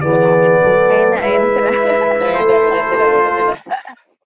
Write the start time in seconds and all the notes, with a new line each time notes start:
0.00 E3 B3 G#4 D5
0.62 F#3 A4
1.19 G#3 E4 B4 E5
2.34 A3 A4 C5
3.00 F4